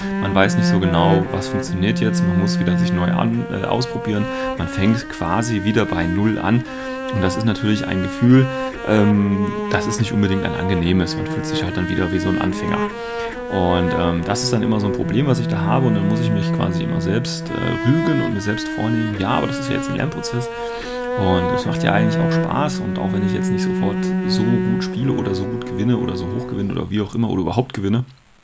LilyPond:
\new Staff \with { instrumentName = "cello" } { \time 4/4 \tempo 4 = 72 g8 f8 e8 c8 f2 | ais4 c'8 cis'8 dis'2 | c'4 cis'4 c'8 ais8 gis4 | ais4 dis4 dis'4 gis8 ais8 |
b4 b,4 e2~ | e4 e'4 dis'4 cis'4 | ais4 b4 e4 fis4~ | fis2 b,2 | }